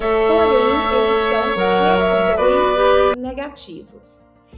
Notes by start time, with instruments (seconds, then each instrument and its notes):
0.00 bassoon A3, clarinet A4, oboe C#5, flute E5
1.55 bassoon F#3, clarinet A#4, flute F#5
1.98 flute E5
2.37 bassoon B3, clarinet F#4, oboe B4, flute D5
2.75 clarinet G4